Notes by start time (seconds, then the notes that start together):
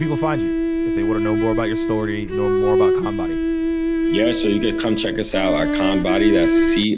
0.00 E4
2.29 F#4
3.02 E4
5.33 D4
6.05 E4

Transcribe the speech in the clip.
people find you if they want to know more about your story, know more about Conbody? Yeah, so you can come check us out at Conbody. That's C